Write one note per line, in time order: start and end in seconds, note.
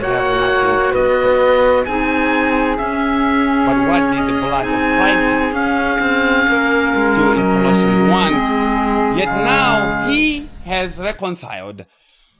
0.00 0.92 A#3
0.00 1.86 F#4
0.00 0.91 C#5
0.00 0.94 F#5
0.91 1.85 B3
0.91 1.84 B4
0.91 1.85 D#5
1.85 2.78 C4
1.85 2.77 D#4
1.85 6.48 G#4
1.85 2.77 G#5
2.77 4.60 C#4
2.77 4.63 C#4
2.77 3.69 E5
3.69 4.15 C#5
4.16 4.62 D#5
4.60 5.52 C4
4.60 5.52 D#4
4.60 5.54 G#5
5.52 5.98 C#4
5.52 8.28 C#4
5.52 7.36 F5
6.00 6.46 C4
6.47 6.93 A#3
6.47 8.31 A#4
6.95 7.36 G#3
7.36 8.28 F#3
7.36 9.21 D#5
8.28 9.22 G#3
8.28 9.20 C4
8.28 10.15 G#4
9.22 10.14 C#3
9.22 10.17 G#3
9.22 10.17 F5